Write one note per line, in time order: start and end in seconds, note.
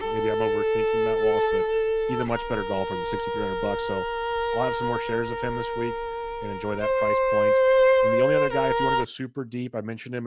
0.00 2.26 A4
2.30 6.80 A#4
6.80 8.50 C5
8.50 9.05 A#4